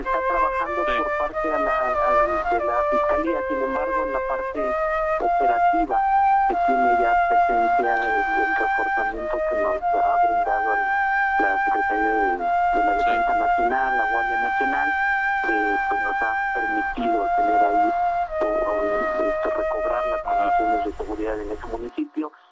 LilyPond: \new Staff \with { instrumentName = "flute" } { \time 4/4 \tempo 4 = 92 c''4 d''4 dis''4 d''8 dis''16 f''16 | d''4 c''2 dis''4 | f''4 g''4 f''2 | g''2 dis''4 f''4 |
g''2. f''4~ | f''4 g''2.~ | g''2 f''2 | dis''2. f''4 | }